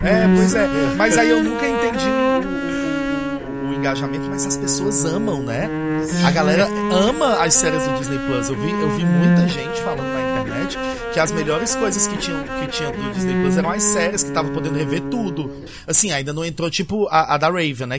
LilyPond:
\new Staff \with { instrumentName = "cello" } { \time 4/4 \tempo 4 = 123 fis4 cis'4 dis'4 ais4 | c'4 cis'2 cis4~ | cis2.~ cis8 dis8~ | dis8 f8 fis8 gis4 ais4 c'8~ |
c'8 cis'4 gis4 f4 ais8~ | ais8 c'4 cis'8 c'8 ais8 gis8 ais8 | c'8 gis8 cis'8 c'8 ais8 gis8 fis4 | gis4 cis2. | }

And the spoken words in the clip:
Por É, isso. pois é. Mas aí eu nunca entendi o, o, o, o, o engajamento, mas as pessoas amam, né? A galera ama as séries do Disney Plus. Eu vi, eu vi muita gente falando na internet que as melhores coisas que tinham que tinha do Disney Plus eram as séries que tava podendo rever tudo. Assim, ainda não entrou tipo a, a da Raven, né?